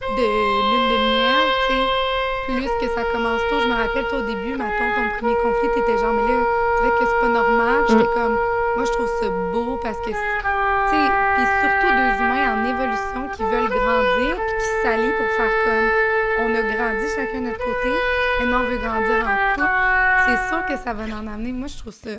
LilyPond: \new Staff \with { instrumentName = "oboe" } { \time 4/4 \tempo 4 = 92 c''1 | ais'2. gis'4 | ais'1~ | ais'2.~ ais'8 gis'8 |
g'1~ | g'8 a'8 b'4 a'2~ | a'2. b'4~ | b'4 a'8 g'8 fis'2 | }